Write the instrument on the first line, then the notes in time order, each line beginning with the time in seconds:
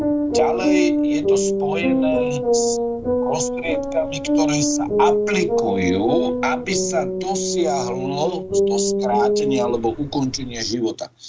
tuba
0.00 D4
0.32 A#3
0.61 D4
1.23 G3
1.82 C4
2.13 B3
2.42 A#3
3.04 B3
3.67 C#4
4.26 D4
4.89 G#3
5.48 A#3
6.06 B3
6.68 F#3
8.50 G3
9.10 G#3